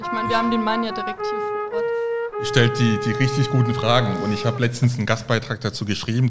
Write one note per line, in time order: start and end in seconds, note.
0.01 0.88 F4
0.88 1.17 F#4
1.17 1.71 G#4
1.71 2.29 A#4
2.32 4.61 G#4